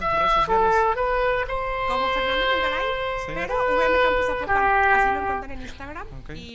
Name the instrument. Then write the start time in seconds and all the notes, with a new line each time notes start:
oboe
0.00 E5
0.48 A4
0.95 B4
1.47 C5
3.49 B4
4.47 G4